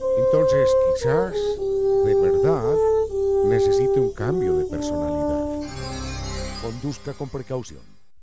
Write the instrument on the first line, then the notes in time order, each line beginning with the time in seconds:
horn
0.00 C5
1.01 A#4
1.30 G#4
1.57 G4
2.60 A4
3.09 G4
4.18 F#4
4.69 D4